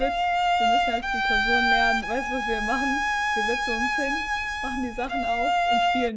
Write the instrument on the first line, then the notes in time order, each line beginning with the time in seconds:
violin
0.00 F5
1.02 G5
2.02 G#5
5.08 F5